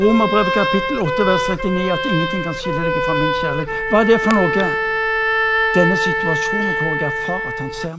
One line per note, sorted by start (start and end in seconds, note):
0.00 1.04 C5
1.04 1.56 B4
1.58 2.62 C5
2.62 3.66 B4
3.66 7.87 A4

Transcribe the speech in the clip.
Romerbrevet kapittel 8 vers 39 at ingenting kan skille deg fra min kjærlighet. Hva er det for noe? denne situasjonen hvor jeg erfarer at han ser